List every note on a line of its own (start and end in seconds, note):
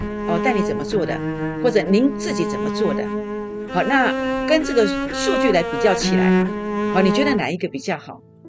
0.00 0.91 G#3
0.94 1.85 D#3
1.85 3.68 G#3
3.68 4.60 C4
4.62 5.09 C#4
5.11 5.55 C4
5.55 6.01 A#3
6.03 6.46 F#3
6.46 7.38 G#3